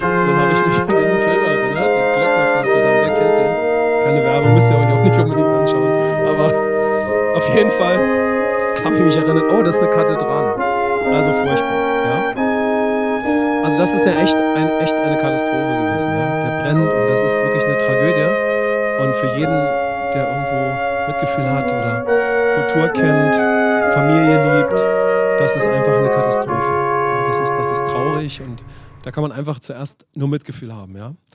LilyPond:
<<
  \new Staff \with { instrumentName = "trumpet" } { \time 4/4 \tempo 4 = 68 c''4 dis''4 f''4 dis''8 f''8~ | f''2 dis''2~ | dis''1 | f''4 g''4 gis''2 |
g''2. dis''4~ | dis''2 f''2~ | f''4 fis''4 gis''8 fis''8 f''4 | dis''2 cis''2 | }
  \new Staff \with { instrumentName = "horn" } { \time 4/4 gis'4 ais'4 c''4 ais'8 a'8 | ais'4. gis'8 g'4 ais'4 | c''2 ais'4 c''8 ais'8 | gis'4 ais'4 gis'4 ais'4~ |
ais'2. c''4~ | c''2 cis''2~ | cis''2 dis''4. cis''8~ | cis''4 c''4 gis'2 | }
  \new Staff \with { instrumentName = "trombone" } { \time 4/4 f'4 dis'4. d'8 dis'4~ | dis'4 d'4 dis'2~ | dis'4 gis'4. g'8 gis'8 fis'8 | f'8 dis'8 cis'4 dis'4 ais4 |
dis'1 | gis'1~ | gis'4 ais'4 gis'4. ais'16 b'16 | ais'4 gis'8 fis'8 f'2 | }
  \new Staff \with { instrumentName = "tuba" } { \time 4/4 f4 g4 gis4 g8 gis8 | ais4 ais,4 dis4 g4 | gis8 ais8 c'8 cis'8 dis'4 gis4 | cis'8 c'8 ais4 c'4 d'4 |
dis'2 dis4 gis4~ | gis2 cis'2~ | cis'16 c'16 b8 ais4 c'4 cis'4 | fis4 gis4 cis2 | }
>>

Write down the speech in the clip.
Und dann habe ich mich an diesen Film erinnert, den Glöckner von Notre Dame. Wer kennt den? Keine Werbung, müsst ihr euch auch nicht unbedingt anschauen. Aber auf jeden Fall habe ich mich erinnert, oh, das ist eine Kathedrale. Also furchtbar, ja. Also das ist ja echt, ein, echt eine Katastrophe gewesen, ja. Der brennt und das ist wirklich eine Tragödie. Und für jeden, der irgendwo Mitgefühl hat oder Kultur kennt, Familie liebt, das ist einfach eine Katastrophe. Ja, das ist, das ist traurig und da kann man einfach zuerst nur Mitgefühl haben, ja.